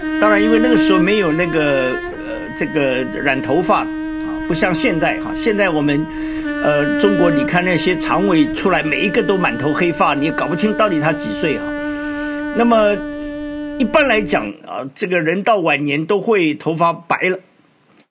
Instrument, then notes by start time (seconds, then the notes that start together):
cello
0.00 D#4
1.04 F4
2.14 D#4
6.43 D4
7.49 D#4
8.59 D4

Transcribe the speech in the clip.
当然，因为那个时候没有那个呃，这个染头发啊，不像现在哈。现在我们呃，中国你看那些常委出来，每一个都满头黑发，你也搞不清到底他几岁哈。那么一般来讲啊，这个人到晚年都会头发白了。